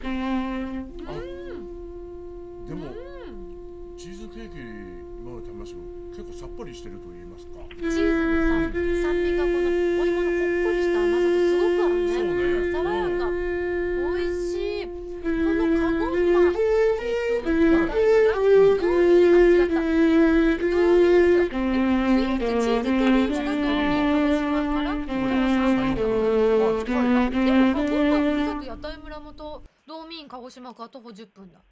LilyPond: \new Staff \with { instrumentName = "viola" } { \time 4/4 \tempo 4 = 67 c'4 f'2.~ | f'1~ | f'8. e'4 f'2~ f'16~ | f'1~ |
f'4 e'4 f'8 a'8 ais'8 e'8 | a'8 g'8 f'4 e'4 f'4 | c'4 ais8 c'8 d'2 | c'4 a4 b8 c'8 d'4 | }